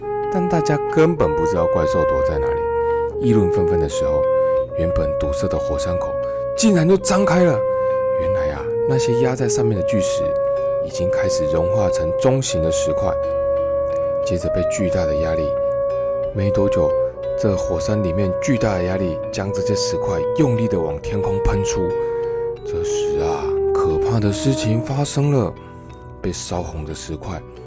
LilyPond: \new Staff \with { instrumentName = "horn" } { \time 4/4 \tempo 4 = 77 gis'4. ais'8 c''4 ais'4 | gis'4 c''4 cis''2~ | cis''4 c''2 ais'4 | gis'8 cis''4. c''2 |
cis''2~ cis''8 dis''8 cis''4~ | cis''4 c''4 cis''2~ | cis''4 b'2 ais'4~ | ais'4 gis'4 g'4 dis'4 | }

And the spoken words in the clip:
但大家根本不知道怪兽躲在哪里。议论纷纷的时候，原本堵塞的火山口竟然就张开了。原来啊，那些压在上面的巨石已经开始融化成中型的石块，接着被巨大的压力，没多久，这火山里面巨大的压力将这些石块用力的往天空喷出。这时啊，可怕的事情发生了，被烧红的石块